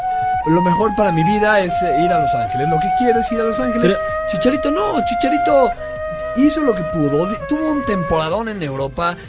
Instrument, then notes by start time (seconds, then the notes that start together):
flute
0.00 F#5
0.41 A#5
0.81 G#5
1.67 F5
2.46 F#5
3.27 D#5
4.92 F5
5.76 D#5
7.39 C#5